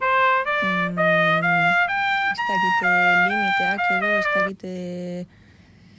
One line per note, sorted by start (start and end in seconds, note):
0.00 0.45 C5
0.45 0.92 D5
0.96 1.42 D#5
1.42 1.88 F5
1.88 2.35 G5
2.37 2.82 A#5
2.82 3.29 F5
3.29 3.76 G5
3.77 4.01 F5
4.01 4.24 D#5
4.24 4.48 D5